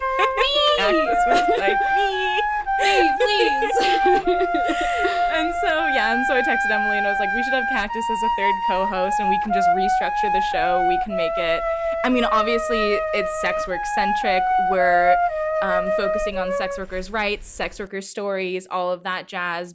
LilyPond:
\new Staff \with { instrumentName = "flute" } { \time 4/4 \tempo 4 = 114 c''4 d''8 dis''8 f''4 g''4 | gis''4 g''4 gis''4 g''4 | f''2. g''4~ | g''2. ais''4~ |
ais''4 gis''4 f''8 fis''8 gis''4 | fis''4 e''2 dis''4~ | dis''2 gis''4 fis''4 | f''4 dis''2 cis''4 | }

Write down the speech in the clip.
Me. Cactus was like me Me, please. and so yeah, and so I texted Emily and I was like, we should have Cactus as a third co-host, and we can just restructure the show. We can make it. I mean, obviously, it's sex work centric. We're um, focusing on sex workers' rights, sex workers' stories, all of that jazz.